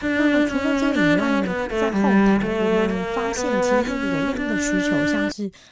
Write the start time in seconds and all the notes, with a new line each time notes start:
0.01 D4
0.48 C#4
0.95 D4
1.19 C#4
1.46 B3
1.69 A3
1.92 G3
2.41 A3
2.89 A#3
3.36 B3
3.87 C#4
4.36 D4